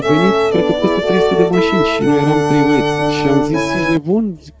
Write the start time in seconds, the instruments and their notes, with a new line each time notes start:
0.00 tuba A3, saxophone C#4, horn A4, violin E5
0.51 tuba B3, saxophone D4, violin D5
0.78 saxophone E4, horn G#4
1.00 tuba A3, saxophone F#4, horn A4
1.50 saxophone E4, violin E5
2.00 tuba D3, saxophone D4, violin F#5
2.98 tuba D4
3.50 tuba C#4, saxophone E4, violin G#5
3.73 horn B4